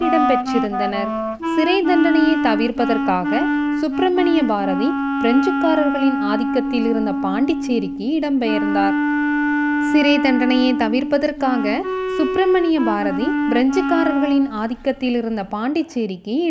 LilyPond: \new Staff \with { instrumentName = "clarinet" } { \time 4/4 \tempo 4 = 132 b4 c'8 b8 a4 e'4 | d'2 cis'4 d'4~ | d'8 cis'8 d'4 cis'2~ | cis'1~ |
cis'2~ cis'8 d'4.~ | d'1~ | d'4 cis'4 fis'2 | e'8 d'16 cis'16 d'4 cis'2 | }